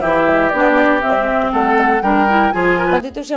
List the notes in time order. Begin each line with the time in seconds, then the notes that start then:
0.00 E3 E4 G4 E5
0.49 B3 D4 D5
1.00 C4 E5
1.52 A3 A4 F#5
2.01 G3 D4 A#4 G5
2.28 E4
2.51 F3 F4 G#4 G#5
2.78 A#4
2.85 B4